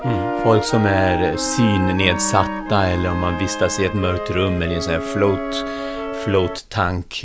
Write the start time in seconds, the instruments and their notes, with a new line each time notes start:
0.00 bassoon D4, clarinet F4, oboe A#4, flute F5
0.65 clarinet D#4, bassoon D#4, flute G5
1.31 bassoon C4, oboe C5, flute G#5
1.95 bassoon G3, oboe C#5, flute A#5
2.60 oboe C5, flute G#5
2.66 bassoon G#3
3.93 clarinet G#4, flute D#5
4.59 bassoon C#4, oboe C#5, flute E5
5.93 clarinet A4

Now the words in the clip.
Mm. Folk som är synnedsatta eller om man vistas i ett mörkt rum eller i en sån här float, float tank.